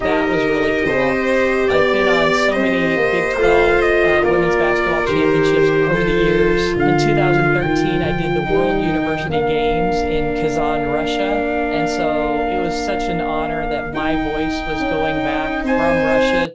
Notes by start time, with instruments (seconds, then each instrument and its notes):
0.00 tuba D#4, viola G4, violin A#4, trumpet D#5
0.84 tuba C4, violin C5
1.67 tuba B3, trumpet D5, violin D5
2.50 tuba C4, violin C5, trumpet D#5
2.96 tuba A#3
3.35 tuba A3, viola F4
3.42 trumpet F5
3.81 trumpet D#5
4.21 tuba A#3, violin A#4, trumpet D5
5.06 tuba D#3, viola G4, trumpet C5
5.90 tuba F3, viola F4, violin A4
6.74 tuba D3, violin A#4, trumpet F5
7.60 tuba D#3, trumpet G5
8.03 tuba F3
8.44 tuba G3, viola D#4
8.84 tuba D#3
9.29 tuba A#3, viola D4, trumpet F5
13.91 viola D#4, tuba D#4, trumpet G5
14.79 tuba C#4
15.63 tuba C4, violin C5, trumpet G#5